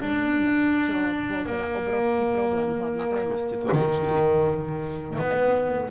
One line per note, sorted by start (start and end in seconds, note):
0.00 1.45 D4
1.45 3.68 A#3
3.71 5.18 D#3
5.18 5.89 B3